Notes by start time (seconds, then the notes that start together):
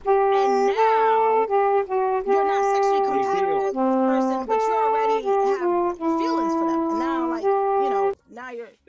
0.04 G4
0.74 A4
1.46 G4
1.86 F#4
2.23 G4
3.72 C4
4.47 A4
5.20 G4
5.56 F4
5.96 E4
7.39 G4